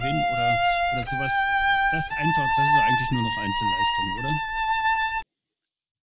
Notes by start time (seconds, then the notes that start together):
0.00 F5
1.05 G5
2.10 A5
3.12 A#5
4.17 A5